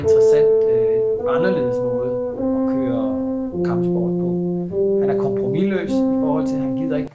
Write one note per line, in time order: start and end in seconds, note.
0.02 1.18 A3
1.18 2.35 B3
2.36 3.52 C4
3.52 4.70 F3
4.71 5.87 G3
5.87 7.05 C4